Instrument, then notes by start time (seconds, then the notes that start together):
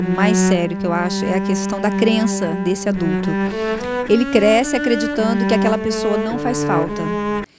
cello
0.00 F#3
0.55 G3
2.96 F#3
3.23 G3
3.50 A3
3.78 B3
4.07 C#4
4.62 D4
5.18 G3
5.73 A3
6.31 D3
6.87 G#3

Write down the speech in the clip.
o mais sério que eu acho, é a questão da crença desse adulto. Ele cresce acreditando que aquela pessoa não faz falta,